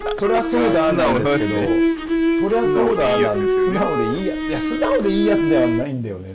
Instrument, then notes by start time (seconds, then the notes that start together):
viola
0.00 G#4
0.22 F#4
0.40 E4
1.26 D#4
1.66 E4
1.98 D#4
2.07 E4
2.50 F#4
2.95 G#4
3.34 F#4
3.73 G#4
4.18 D#4
5.03 E4